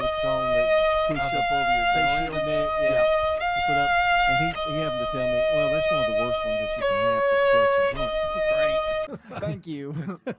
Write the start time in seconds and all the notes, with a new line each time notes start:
0.00 D#5
1.15 F5
2.32 D#5
3.40 F5
4.55 D#5
6.81 C#5
7.96 D#5